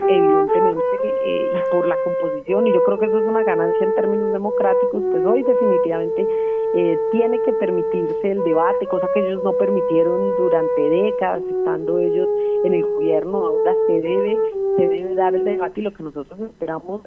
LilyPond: \new Staff \with { instrumentName = "horn" } { \time 4/4 \tempo 4 = 122 g'4 a'8 b'8 c''2~ | c''4 b'4 a'2~ | a'4 b'4 fis'4 b'4 | a'1~ |
a'4 b'4 cis''4 b'4~ | b'2. fis'4 | gis'2. a'4~ | a'8 b'8 a'8 g'4 fis'4. | }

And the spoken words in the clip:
evidentemente eh, y por la composición y yo creo que eso es una ganancia en términos democráticos pues hoy definitivamente eh, tiene que permitirse el debate, cosa que ellos no permitieron durante décadas, estando ellos en el gobierno, ahora se debe se debe dar el debate y lo que nosotros esperamos